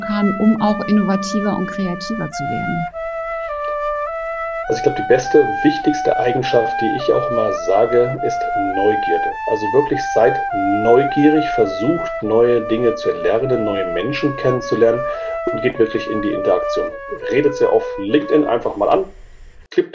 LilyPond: \new Staff \with { instrumentName = "flute" } { \time 4/4 \tempo 4 = 103 e''4 d''2. | f''4 e''4 d''4 e''4 | fis''4 g''4 fis''4 g''4 | d''4 e''4 f''4 g''4 |
a''4 g''4 f''4 g''8 f''8 | e''4 d''2 e''4 | cis''4. d''8 e''4 cis''4 | d''4 cis''8 b'4. cis''4 | }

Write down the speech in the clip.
kann, um auch innovativer und kreativer zu werden? Also ich glaube, die beste, wichtigste Eigenschaft, die ich auch mal sage, ist Neugierde. Also wirklich seid neugierig, versucht neue Dinge zu lernen, neue Menschen kennenzulernen und geht wirklich in die Interaktion. Redet sie auf LinkedIn einfach mal an, klippt